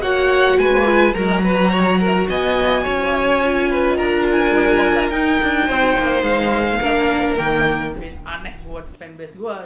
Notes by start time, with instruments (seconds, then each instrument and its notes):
0.00 cello A#3, viola F#4, violin C#5 F#5
0.57 cello G#3, violin B4 G#5
0.85 viola F4
1.14 cello F#3, viola F#4, violin A#4 A#5
1.43 violin B4
1.70 violin C#5
1.99 violin A#4
2.28 cello B3, violin D#5 G#5
2.83 cello C#4, violin C#5
3.42 viola F4
3.70 violin B4
3.96 cello D4, violin A#4 A#5
4.31 violin G#5
5.09 cello D#4, viola D#4, violin G5
5.42 cello D4
5.66 cello C4, violin C5
5.98 cello A#3
6.22 cello G#3, violin F5
6.81 cello A#3, viola D4, violin A#4
7.37 cello D#3, viola A#3, violin G5